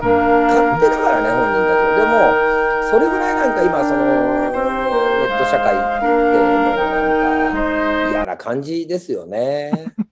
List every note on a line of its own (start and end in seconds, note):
0.00 0.77 A#3
0.00 0.76 D4
0.00 4.50 A#4
0.00 0.78 F5
0.76 6.00 D#4
0.76 1.51 D#4
0.76 5.28 G5
1.51 3.01 D#3
3.03 3.77 D#4
3.77 4.52 D4
4.52 4.90 C4
4.52 6.01 C5
4.90 5.28 A#3
5.28 6.03 G#3
5.28 6.76 F5
6.00 6.74 A#3
6.00 6.75 D4
6.00 7.51 A#4
6.74 7.49 D#3
6.74 8.25 D#4
6.74 7.51 G5
7.52 8.25 G#3
7.52 8.25 C5
7.52 8.25 D#5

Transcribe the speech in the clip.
うん。勝手だからね、本人たちの。でも、それぐらいなんか今、そのネット社会ってもうなんか嫌な感じですよね。